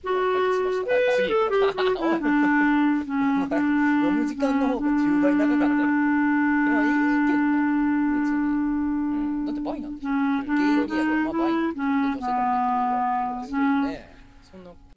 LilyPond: \new Staff \with { instrumentName = "clarinet" } { \time 4/4 \tempo 4 = 138 fis'2 b'4 a'8 g'8 | fis'8 e'8 d'2 cis'4 | d'2 cis'4 d'4~ | d'1~ |
d'1~ | d'2. cis'4 | d'4 dis'4 e'4 cis'4 | b2. cis'4 | }